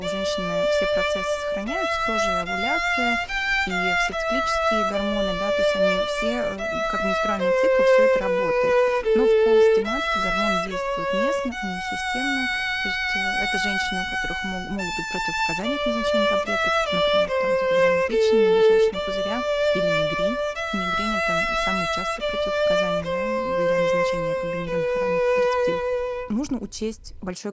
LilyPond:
\new Staff \with { instrumentName = "violin" } { \time 4/4 \tempo 4 = 73 d''2 e''4 f''4 | g''8 f''8 e''4 d''2 | e''4 c''4 b'4 a'4 | e''4 cis''4 fis''2~ |
fis''2 a''4 d''4 | e''8 d''8 c''4 a'4 d''4~ | d''4 e''2 d''4 | c''2 b'2 | }